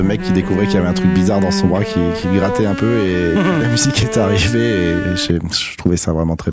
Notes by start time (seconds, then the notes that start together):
0.01 E3
0.18 F#3
0.44 G3
0.86 F#3
1.31 G3
1.78 A3
2.22 B3
2.63 C#4
3.09 D4
3.98 A3
4.41 D4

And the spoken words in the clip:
mec qui découvrait qu'il y avait un truc bizarre dans son bras qui, qui grattait un peu et, puis la musique est arrivée et, je, je trouvais ça vraiment très